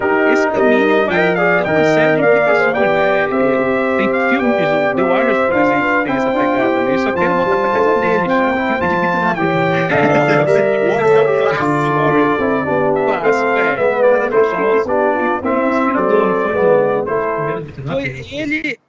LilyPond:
<<
  \new Staff \with { instrumentName = "trumpet" } { \time 4/4 \tempo 4 = 109 ais'4 dis''4 g''8 f''8 g''4 | f''4 g''4 e''4. f''8 | g''4 e''4 f''4 g''4~ | g''4 a''2 g''4 |
a''4 g''4 f''4 e''4~ | e''4 d''2~ d''8 e''8 | f''4 e''8 d''8 c''4 d''4 | e''4 d''2 c''4 | }
  \new Staff \with { instrumentName = "horn" } { \time 4/4 g'4 ais'4 dis''8 d''8 dis''4 | d''8. c''16 d''4 c''2 | d''4 c''4. b'8 c''4~ | c''1~ |
c''4 cis''4 d''2 | cis''4 a'2 g'4 | a'4 b'4 a'4 g'8 f'8 | e'4 a'4 b'4 a'4 | }
  \new Staff \with { instrumentName = "trombone" } { \time 4/4 dis'2 ais'8 gis'8 ais'4~ | ais'8 gis'8 g'2.~ | g'2 f'4 e'8 f'8 | g'4 f'2~ f'8 e'8 |
f'4 g'4 a'4 ais'4 | a'8 g'8 f'4. e'8 d'4 | c'4 b4 e'4 d'4 | c'2 b4 e'4 | }
  \new Staff \with { instrumentName = "tuba" } { \time 4/4 dis'4 g4 f4 dis4 | ais4 b4 c'2 | b4 c'4 d'4 c'8 d'8 | e'8 c'8 f8 g8 a8 f8 c'4 |
f4 e4 d4 g4 | a4 d4 d'8 c'8 b4 | a4 gis4 a4 b4 | c'4 fis4 gis4 a4 | }
>>